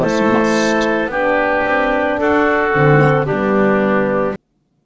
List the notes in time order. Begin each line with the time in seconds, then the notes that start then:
0.00 A3 E4 A4 C5
1.06 B3 D4 G4 B4
1.64 C4
2.18 D4 F#4 A4
2.72 D3 C4
3.25 G3 B3 D4 G4